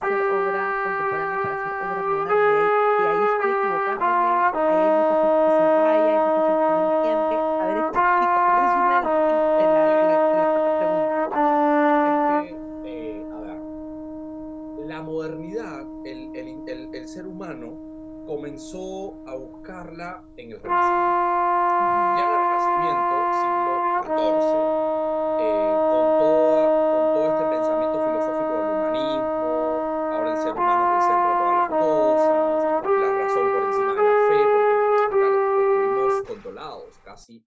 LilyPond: \new Staff \with { instrumentName = "trombone" } { \time 4/4 \tempo 4 = 53 g'2 gis'4 g'8 f'8 | dis'2. f'4 | dis'2 d'4 dis'4~ | dis'1~ |
dis'2~ dis'16 f'4.~ f'16~ | f'4~ f'16 dis'2~ dis'8.~ | dis'2. f'4 | dis'4 g'4 gis'4 g'4 | }